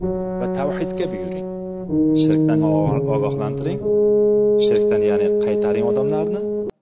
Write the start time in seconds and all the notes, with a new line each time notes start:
0.00 F#3
1.88 D#3
2.85 C#3
3.80 G#3